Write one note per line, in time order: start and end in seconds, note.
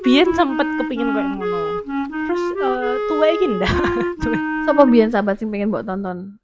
0.00 0.22 F#4
0.22 0.45 E4
0.45 0.91 D#4
0.92 1.37 C#4
1.37 1.83 G#4
1.84 2.07 C#4
2.09 2.31 D#4
2.31 2.54 F4
2.54 2.77 G4
2.78 3.69 G#4
3.69 4.15 F4
4.16 5.08 D#4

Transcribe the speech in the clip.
biyen sempet kepingin kayak ngono terus eh tuwe iki ndak. Sapa biyen sahabat sing pengen mbok tonton?